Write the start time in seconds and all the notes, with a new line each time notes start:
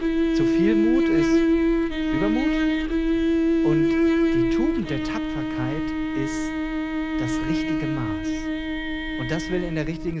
0.00 E4
1.90 D#4
2.89 E4
4.84 D#4